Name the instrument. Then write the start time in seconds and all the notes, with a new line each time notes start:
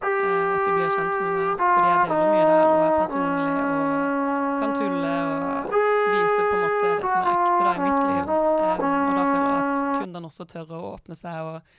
trombone
0.02 G4
1.58 F4
2.08 D#4
3.09 C#4
5.71 G#4
7.02 F#4
7.24 F4
7.76 C#4
8.26 D#4
8.80 C#4